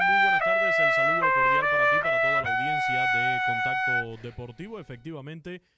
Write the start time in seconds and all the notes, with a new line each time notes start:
0.00 G5
0.40 E5
1.21 C5
1.61 D5
2.03 E5
2.44 F#5